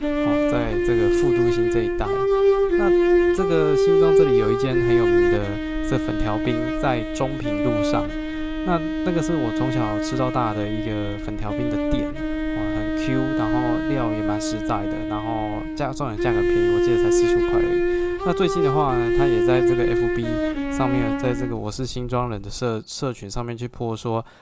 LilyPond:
\new Staff \with { instrumentName = "viola" } { \time 4/4 \tempo 4 = 89 d'4 f'2 g'4 | f'4 g'2 f'4 | dis'2. d'4 | dis'1~ |
dis'4 d'4 dis'2~ | dis'1 | f'2. g'4 | f'2 dis'8 cis'4. | }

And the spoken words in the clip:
哦，在这个富都新这一带啊，那。这个新庄这里有一间很有名的这粉条冰，在中平路上。那那个是我从小吃到大的一个粉条冰的店，哇，很 Q，然后料也蛮实在的，然后价重点价格便宜，我记得才四十五块而已。那最近的话呢，他也在这个 FB 上面，在这个我是新庄人的社社群上面去泼说，